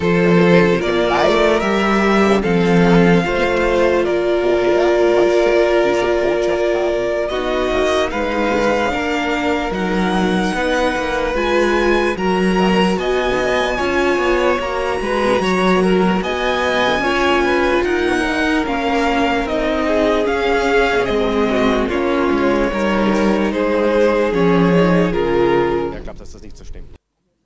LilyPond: <<
  \new Staff \with { instrumentName = "violin" } { \time 4/4 \tempo 4 = 74 c''4 d''4 e''4 f''4~ | f''4 d''2.~ | d''4 dis''4 f''2 | fis''2 gis''4 ais''4 |
gis''2 ais''2 | gis''2 fis''4 f''4 | dis''4 f''4 dis''4 cis''4~ | cis''4 c''4 cis''4 ais'4 | }
  \new Staff \with { instrumentName = "violin" } { \time 4/4 a'4 ais'2 a'4 | c''4 ais'2.~ | ais'4 fis'4 b'4 ais'4~ | ais'4 b'2 ais'4 |
dis''4 cis''4. b'8 cis''8 ais'8 | dis''4 cis''8 b'8 ais'2~ | ais'8 gis'2 fis'8 f'4 | ais'4 gis'2. | }
  \new Staff \with { instrumentName = "viola" } { \time 4/4 f'2 g'4 c'4 | f'1~ | f'4 dis'2 d'4 | dis'2 f'4 fis'4~ |
fis'4 f'4 fis'2~ | fis'4 f'4. dis'8 cis'4 | dis'4 cis'4 c'4 cis'4 | dis'2 cis'8 dis'8 f'4 | }
  \new Staff \with { instrumentName = "cello" } { \time 4/4 f4 ais8 a8 g4 f4 | a4 ais2.~ | ais4 b8 ais8 gis4 ais4 | fis4 b8 ais8 gis4 fis4 |
b4 cis'8 b8 ais8 gis8 fis4 | b4 cis'4 dis'4 ais4 | c'4 cis'4 gis4 ais8 gis8 | g4 gis4 f4 cis4 | }
>>